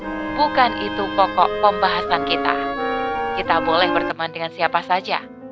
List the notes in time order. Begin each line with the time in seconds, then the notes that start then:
0.00 G#3 D#4 C5 G#5
1.36 G#4 D#5
2.06 C#4 C#5 F5
2.75 C4 A#4 G5
3.12 A#3
3.43 C4 D#4 C5 G#5
3.77 D4 F4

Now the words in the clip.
Bukan itu pokok pembahasan kita. Kita boleh berteman dengan siapa saja,